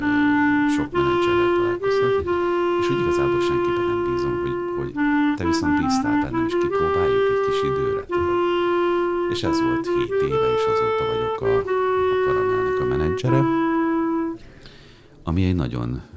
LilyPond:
\new Staff \with { instrumentName = "clarinet" } { \time 4/4 \tempo 4 = 134 d'2 f'2 | g'4 f'2.~ | f'2. d'4 | e'8 d'8 c'8 d'8 e'8 f'8 g'4~ |
g'2 f'2~ | f'4 e'4 f'8 g'8 a'4~ | a'4. g'8 fis'2~ | fis'4. e'2~ e'8 | }